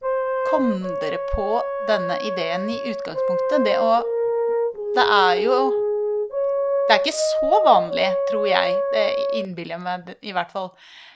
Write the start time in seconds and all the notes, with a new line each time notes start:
0.01 C5
0.81 C#5
3.14 C5
3.95 A#4
4.74 G#4
6.30 C#5
7.10 D#5
7.88 C#5